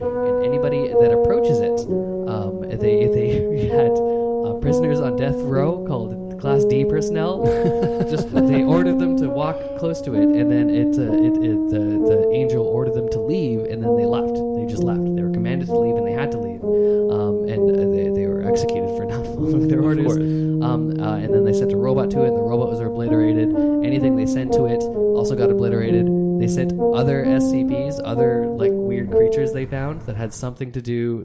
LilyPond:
\new Staff \with { instrumentName = "tuba" } { \time 4/4 \tempo 4 = 65 b4 ais4 fis4 gis4 | ais4 b4 fis4 gis4 | ais4 c'4 cis'4 d'4 | dis'4 a2 ais4 |
f4 ais4 gis4 g4 | ais4 dis2 g4 | ais4 dis'8 d'8 c'8 ais8 gis8 g8 | f4 ais8 c'8 cis'8 ais8 g8 a8 | }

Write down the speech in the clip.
and anybody that approaches it, um, they they had. Uh, prisoners on death row called Class D personnel. just they ordered them to walk close to it, and then it, uh, it, it the the angel ordered them to leave, and then they left. They just left. They were commanded to leave, and they had to leave. Um, and uh, they they were executed for not following their orders. Um, uh, and then they sent a robot to it, and the robot was obliterated. Anything they sent to it also got obliterated. They sent other SCPs, other like weird creatures they found that had something to do